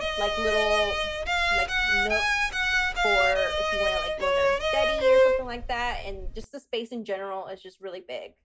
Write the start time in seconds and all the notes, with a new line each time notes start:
0.00 D#5
1.25 F5
1.68 F#5
2.09 G#5
2.52 F#5
2.95 F5
3.35 D#5
4.20 C#5
4.59 D#5
5.00 C5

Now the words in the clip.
like little like nooks for if you want to like go in there and study or something like that. And just the space in general is just really big.